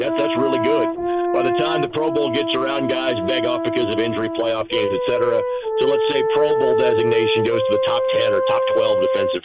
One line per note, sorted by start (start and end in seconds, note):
0.01 0.95 E4
0.95 1.89 F4
1.89 4.70 E4
4.70 5.62 B4
5.62 7.50 A4
7.50 9.37 C5